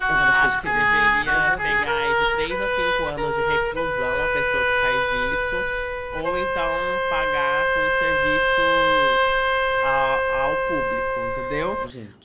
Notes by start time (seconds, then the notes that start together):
0.00 F#4
0.64 G#4
1.25 F#4
1.58 G#4
1.86 A#4
2.49 B4
3.16 A#4
3.75 B4
6.24 C5